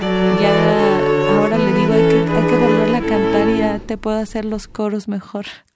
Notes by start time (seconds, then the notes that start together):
0.00 F#3 F#4 A4 D5
0.39 E3
0.78 D3 C#5
1.50 E3 B3 B4
1.88 C#4 A4
2.24 D4 G#4 B4
2.97 A2 C#4 E4 A4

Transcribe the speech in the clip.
Ya ahora le digo, hay que hay que volverla a cantar y ya te puedo hacer los coros mejor.